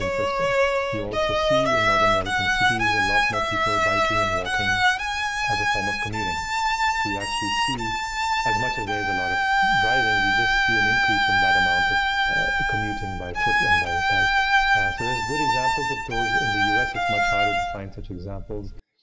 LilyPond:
\new Staff \with { instrumentName = "violin" } { \time 4/4 \tempo 4 = 108 cis''2 dis''4 e''4 | fis''4 gis''4 e''2 | fis''4 gis''2 a''4~ | a''4 ais''4 a''2 |
g''1~ | g''1 | gis''4 g''2 a''4~ | a''4 g''4. f''4. | }